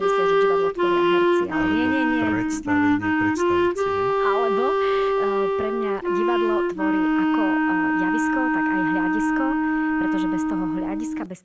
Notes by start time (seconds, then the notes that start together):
0.00 G4
0.75 F4
1.47 D#4
2.64 D4
2.99 D#4
3.36 F4
3.75 G4
6.01 F4
6.74 D#4